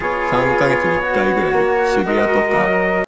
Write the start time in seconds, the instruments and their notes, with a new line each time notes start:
0.00 bassoon B3, cello F4, flute G#4, trumpet C#5
1.02 cello F#4, flute F#4
1.52 bassoon A#3
2.05 bassoon G#3, flute A#4, trumpet D#5
2.56 bassoon F#3